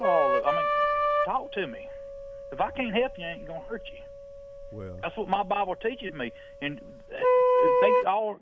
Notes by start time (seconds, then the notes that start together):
0.00 C#5
0.43 D5
1.28 C#5
7.20 B4